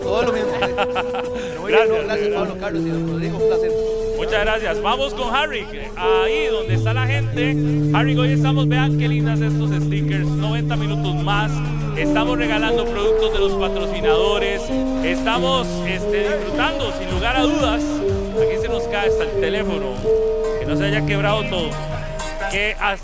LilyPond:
\new Staff \with { instrumentName = "tuba" } { \time 4/4 \tempo 4 = 90 b2~ b8 a8 gis8 fis8 | e4 a2 gis4~ | gis4 a4 a,4 d4~ | d1~ |
d2 d'4 ais8 a8 | g4 a8 ais8 c'4 f4 | gis8. d'16 cis'4 d'4 g8 a8 | ais8 a8 g4 a4 d4 | }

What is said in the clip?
todo es lo mismo. Pero muy Gracias, bien, no, gracias. Pablo, Carlos y don Rodrigo, un placer. Muchas gracias. Vamos con Harry, ahí donde está la gente. Harry, hoy estamos, vean qué lindas estos stickers, 90 minutos más. Estamos regalando productos de los patrocinadores. Estamos este, disfrutando, sin lugar a dudas. Aquí se nos cae hasta el teléfono, que no se haya quebrado todo. Que